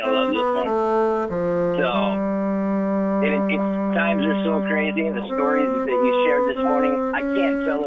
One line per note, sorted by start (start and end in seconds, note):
0.03 0.34 C4
0.34 0.64 B3
0.64 1.28 A3
1.29 1.91 F3
1.91 5.26 G3
5.28 5.88 C4
5.88 6.52 B3
6.55 7.15 C4
7.15 7.79 C#4